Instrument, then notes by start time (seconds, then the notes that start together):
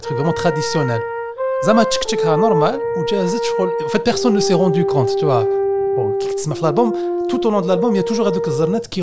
horn
0.02 A#4
1.36 C5
2.05 A4
2.70 A#4
4.09 G4
6.49 F4
7.52 A#4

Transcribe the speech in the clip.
trucs vraiment traditionnels. Zama tchik tchik normal, ou jazz, en fait, personne ne s'est rendu compte, tu vois. Bon, qui l'album, tout au long de l'album, il y a toujours des zarnat qui